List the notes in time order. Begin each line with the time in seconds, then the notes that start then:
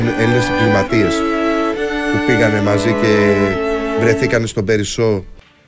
0.00 B3 D4 B4 G5
0.86 C#4 E4 A4 E5
1.75 D4 F#5
2.63 G#3 B4 E5
3.49 A3 C#4 A4